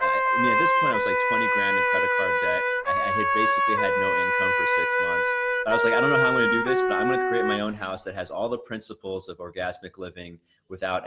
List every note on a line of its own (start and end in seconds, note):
0.00 0.93 C5
0.93 2.83 B4
2.84 3.77 C#5
3.77 5.67 B4
5.70 6.65 A#4
6.65 7.61 F#4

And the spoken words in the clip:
I, I, mean, at this point, I was like 20 grand in credit card debt. I, I, had basically had no income for six months. But I was like, I don't know how I'm going to do this, but I'm going to create my own house that has all the principles of orgasmic living without